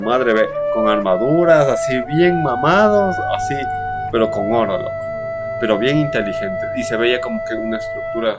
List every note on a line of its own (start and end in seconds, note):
0.00 0.51 C#5
0.51 1.03 D5
1.04 2.04 E5
2.04 4.11 F#5
4.14 8.28 E5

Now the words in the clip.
madre, ve, con armaduras, así bien mamados, así, pero con oro, loco. Pero bien inteligentes. Y se veía como que unas estructuras